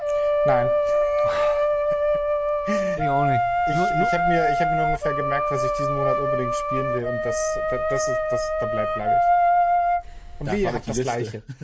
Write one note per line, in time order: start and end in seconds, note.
0.00 2.98 D5
2.98 4.98 F5
5.00 7.00 D5
7.01 9.01 D#5
9.02 10.02 F5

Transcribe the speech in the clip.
Nein. Ich auch nicht. Ich, Nur- ich habe mir, ich habe mir nur ungefähr gemerkt, was ich diesen Monat unbedingt spielen will und das, das, das ist, das, da bleibt, bleibe ich. Und wie habe ich das die Liste.